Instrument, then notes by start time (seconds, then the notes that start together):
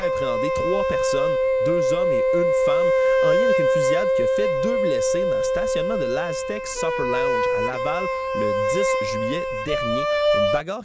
violin
0.00 C5
6.75 B4
7.73 C5
9.67 D5